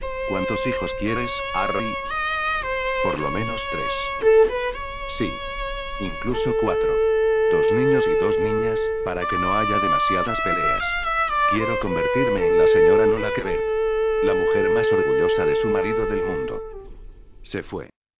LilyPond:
\new Staff \with { instrumentName = "viola" } { \time 4/4 \tempo 4 = 114 c''2 cis''2 | dis''4 c''4 cis''2 | a'8 b'8 cis''2. | a'1~ |
a'4. d''2 e''8~ | e''8 f''8 e''8 d''8 c''8 b'4 a'8~ | a'4 b'8 a'2~ a'8~ | a'2.~ a'8. g'16 | }